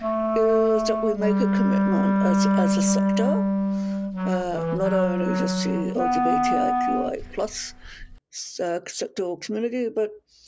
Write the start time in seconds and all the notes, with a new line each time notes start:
0.00 A3
1.15 G3
4.12 F#3
4.48 E3
4.77 F#3
5.95 B3